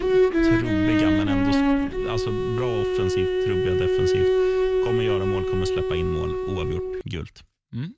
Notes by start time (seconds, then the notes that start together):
0.00 F#4
0.32 E4
0.64 D#4
1.26 C#4
1.92 F#4